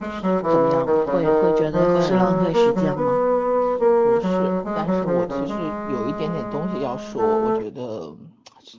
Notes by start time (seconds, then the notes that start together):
0.00 G#3
0.22 F#3
0.42 E3
0.85 D#3
1.05 C#3
1.22 D#3
1.72 F3
2.10 F#3
2.52 A#3
2.74 F#3
2.95 B3
3.79 A#3
4.22 F#3
4.64 G#3
4.86 F#3
5.05 F3
5.28 C#3
5.47 G#3
7.16 A3